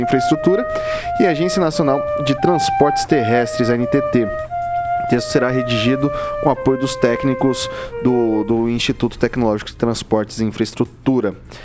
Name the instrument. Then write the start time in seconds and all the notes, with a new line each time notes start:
flute
0.00 F5
0.31 D#5
1.02 F5
1.31 D#5
1.71 D5
2.37 G5
3.08 F5
3.42 D#5
3.78 D5
4.12 D#5
4.48 F5
5.16 D#5
5.85 D5
6.55 C5
7.89 A#4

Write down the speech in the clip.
Infraestrutura e à Agência Nacional de Transportes Terrestres, a NTT. O texto será redigido com apoio dos técnicos do, do Instituto Tecnológico de Transportes e Infraestrutura.